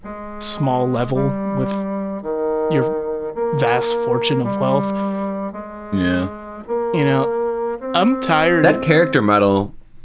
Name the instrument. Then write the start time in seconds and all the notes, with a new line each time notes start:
bassoon
0.04 G#3
1.14 G3
2.22 D#3
3.34 A#3
4.42 G3
5.52 G#3
6.67 A#3
7.79 C4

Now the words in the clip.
small level with your vast fortune of wealth? yeah. You know, I'm tired. That character model,